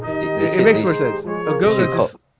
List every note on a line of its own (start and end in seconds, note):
0.00 0.82 D#3
0.00 1.22 D#4
0.00 0.84 G4
0.00 0.83 D#5
0.82 1.23 G#3
0.82 1.03 G#4
0.82 1.24 C5
1.03 1.23 G4
1.23 1.64 F3
1.23 1.43 G#3
1.23 1.83 G#4
1.23 1.61 C#5
1.43 1.64 A#3
1.61 2.05 C3
1.61 2.04 C4
1.61 2.02 D#5
1.83 2.03 G4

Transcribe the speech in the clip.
They, they it, it makes more sh- sense should just call-